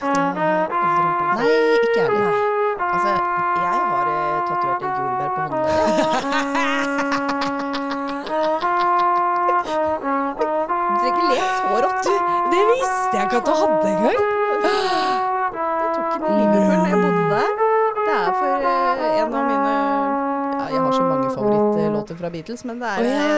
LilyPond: \new Staff \with { instrumentName = "trombone" } { \time 4/4 \tempo 4 = 87 cis'8 dis'8 f'4 ais'4 gis'4 | f'2. fis'4 | dis'4 cis'2. | dis'8 f'4. dis'8 cis'8 dis'8 f'8~ |
f'8 fis'4 f'4 fis'4 dis'8~ | dis'8 gis'4 fis'4 e'4 dis'8~ | dis'8 gis'4 a'8 gis'8 fis'8 f'8 dis'8 | cis'2 c'4 gis4 | }